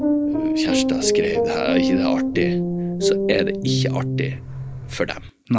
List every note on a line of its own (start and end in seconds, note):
0.00 0.33 D4
0.34 0.67 D#4
0.68 1.00 C4
1.00 1.33 G#3
1.34 1.66 A#3
1.66 2.32 C4
2.35 3.00 F3
3.00 3.63 G3
3.63 4.29 C3